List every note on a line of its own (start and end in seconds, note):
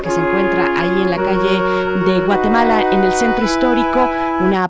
0.00 1.13 C#3
0.00 1.14 F4
0.00 1.16 G#4
0.00 2.28 C#5
1.14 2.29 F#3
1.14 3.41 F#4
1.14 2.29 A#4
2.28 3.41 D#4
2.28 4.54 B4
2.28 3.41 F#5
3.41 4.54 E4
3.41 4.54 G#5